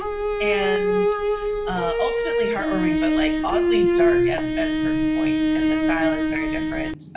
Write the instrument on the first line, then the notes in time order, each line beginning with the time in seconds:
viola
0.00 G#4
1.76 A#4
2.59 D#4
3.49 F4
4.34 D#4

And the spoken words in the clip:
and uh, ultimately heartwarming, but like oddly dark at, at a certain point, and the style is very different.